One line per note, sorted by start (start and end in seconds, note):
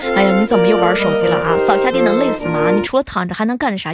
0.00 0.48 C4
0.00 0.49 F4
0.00 0.47 A4
0.00 0.48 F5
0.47 0.73 A#3
0.47 0.96 F4
0.47 1.90 A#4
0.47 0.98 D5
0.75 0.97 A3
0.96 1.20 G3
0.96 1.43 A#3
0.96 1.21 D#5
1.20 1.43 F3
1.20 1.44 D5
1.44 1.91 D#3
1.44 1.93 G4
1.44 2.39 C5
1.90 2.38 F3
1.90 2.15 F4
1.90 2.37 A4
2.15 2.38 D#4
2.38 2.87 A#2
2.38 2.85 D4
2.38 2.87 F4
2.38 2.87 A#4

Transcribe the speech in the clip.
哎呀，你怎么又玩手机了啊？扫下地能累死吗？你除了躺着还能干啥？